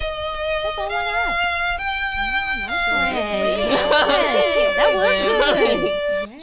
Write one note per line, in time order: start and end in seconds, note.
0.00 0.89 D#5
0.89 1.78 F5
1.78 2.67 G5
2.67 3.12 F5
3.13 3.57 D#5
3.57 6.25 D5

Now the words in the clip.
That's all I got. I know I like Short that. and sweet. Yeah. that was good.